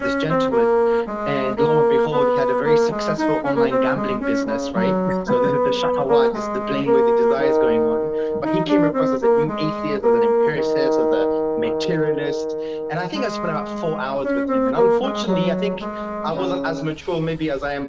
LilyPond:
\new Staff \with { instrumentName = "bassoon" } { \time 4/4 \tempo 4 = 114 cis'8 c'8 ais4 gis4 ais4 | b4 ais8 gis8 dis'8 cis'16 ais16 c'8 gis8 | cis'8 cis8 fis4 b4. ais8 | gis4 ais4 dis2 |
dis'8 d'8 c'8 ais8 gis4 ais4 | dis1~ | dis4 gis2 cis'8 c'8 | ais8 gis8 fis4 gis4 cis4 | }